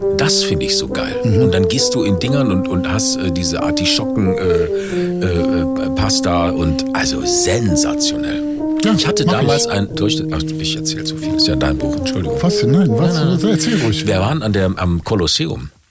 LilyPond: \new Staff \with { instrumentName = "tuba" } { \time 4/4 \tempo 4 = 135 g2 c'8 b8 a4 | b4 c'2. | d'4 c'8 ais8 a8 g8 f4 | c'1~ |
c'16 f'4 d'2 dis'8.~ | dis'16 gis4 ais4 dis4.~ dis16~ | dis4~ dis16 dis'4~ dis'16 d'8 c'8 ais8 | gis4 ais4 dis2 | }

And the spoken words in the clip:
Das finde ich so geil. Mhm. Und dann gehst du in Dingern und, und hast äh, diese Artischocken äh, äh, äh, und also sensationell. Ja, ich hatte damals ich. ein, durch, ach, ich erzähle zu viel, ist ja dein Buch, Entschuldigung. Was denn? Nein, was? Nein, nein, nein. Erzähl ruhig. Wir waren an der, am Kolosseum.